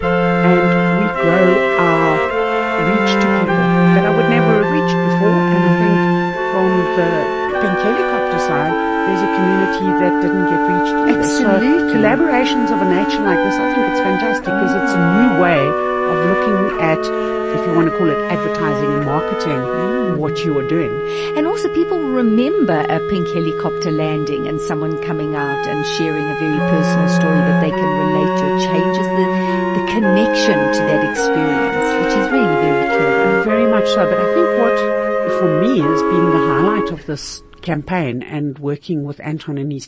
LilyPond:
<<
  \new Staff \with { instrumentName = "trumpet" } { \time 4/4 \tempo 4 = 52 f''4 e''4 f''4 g''4 | a''2~ a''8 g''4.~ | g''8 fis''2. g''8~ | g''8 fis''4 d''4 dis''4.~ |
dis''4. e''2~ e''8~ | e''2 gis''2 | ais''2 gis''4 fis''4 | f''4 dis''2 cis''4 | }
  \new Staff \with { instrumentName = "horn" } { \time 4/4 c''1~ | c''2~ c''8 d''4 a'8~ | a'2.~ a'8 b'8~ | b'8 cis''4 b'2~ b'8~ |
b'1~ | b'2. cis''4~ | cis''2 c''4 ais'4 | gis'8 ais'8 c''2 gis'4 | }
  \new Staff \with { instrumentName = "clarinet" } { \time 4/4 a'4 g'4 a'4 g'4~ | g'8 f'4 fis'2 e'8~ | e'8 d'2.~ d'8~ | d'8 cis'4 fis'2 gis'8~ |
gis'8 a'8 fis'8 gis'2~ gis'8~ | gis'1 | fis'4. f'8 dis'4 cis'8 dis'8 | f'8 g'8 gis'4. fis'8 e'4 | }
  \new Staff \with { instrumentName = "cello" } { \time 4/4 f4 c'8 ais8 a8 g8 f8 e8 | f4. a4 b4 cis'8~ | cis'8 d'2 cis'4 b8~ | b8 ais4 b4 a4 gis8~ |
gis8 b4 e2~ e8~ | e2. f4 | fis2 gis4 ais8 c'8 | cis'4 gis2 cis'4 | }
>>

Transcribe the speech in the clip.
and we grow our reach to people that I would never have reached before. And I mm. think from the pink helicopter side, there's a community that didn't get reached either. Absolutely. So collaborations of a nature like this, I think it's fantastic because it's a new way of looking at, if you want to call it advertising and marketing, mm. what you are doing. And also people will remember a pink helicopter landing and someone coming out and sharing a very personal story that they can relate to. It changes the, the connection to that experience, which is really very clever. Very much so. But I think what, for me, has been the highlight of this campaign and working with Anton and his